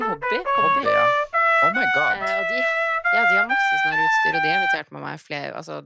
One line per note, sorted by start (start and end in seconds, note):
0.00 0.18 A4
0.22 0.43 B4
0.45 0.84 C#5
0.84 1.28 D5
1.32 1.73 E5
1.73 2.16 F#5
2.20 3.03 E5
3.03 3.47 F5
3.48 3.91 G5
3.91 4.33 A5
4.33 4.76 G5